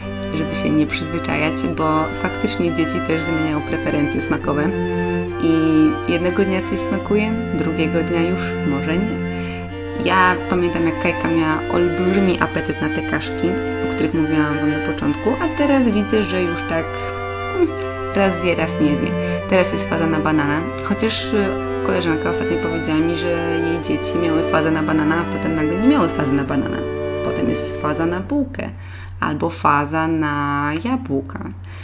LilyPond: <<
  \new Staff \with { instrumentName = "violin" } { \time 4/4 \tempo 4 = 68 d''4 e''4 f''4 e''8 f''8 | g''4 a''4 g''4. f''8~ | f''2.~ f''8 g''16 f''16 | a''4 f''4 g''4 f''4 |
g''4 a''4 g''4 f''4 | e''4 d''2 e''4~ | e''4 fis''4 g''4 d''4 | e''2 d''2 | }
  \new Staff \with { instrumentName = "viola" } { \time 4/4 g'1 | c''8. ais'16 a'4 d''4 c''4 | a'2. ais'4 | c''4 ais'2 a'4 |
ais'4 c''4 d''2 | c''2 b'4 c''4 | g'4 a'4 g'4 fis'4 | b'4 a'8 g'8 fis'2 | }
  \new Staff \with { instrumentName = "viola" } { \time 4/4 b4 c'4 d'4 c'8 d'8 | e'4 f'2 e'4 | c'2. d'4 | dis'4 f'4 dis'4 c'4 |
d'4 dis'4 d'4 g'4~ | g'4 a'4 g'2 | c'2 d'2~ | d'4 cis'4 a2 | }
  \new Staff \with { instrumentName = "cello" } { \time 4/4 g4 c'4 b4 c'4 | c4 f4 ais4 c'4 | f2. ais4 | c'4 d'4 dis'2 |
d'4 c'4 b2 | c'4 f4 g4 c4 | c'8 b8 a4 ais4 a4 | g4 a4 d2 | }
>>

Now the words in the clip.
żeby się nie przyzwyczajać, bo faktycznie dzieci też zmieniają preferencje smakowe i jednego dnia coś smakuje, drugiego dnia już może nie. Ja pamiętam, jak Kajka miała olbrzymi apetyt na te kaszki, o których mówiłam Wam na początku, a teraz widzę, że już tak hmm, raz zje, raz nie zje. Teraz jest faza na banana, chociaż y, koleżanka ostatnio powiedziała mi, że jej dzieci miały fazę na banana, a potem nagle nie miały fazy na banana. Potem jest faza na bułkę albo faza na jabłka.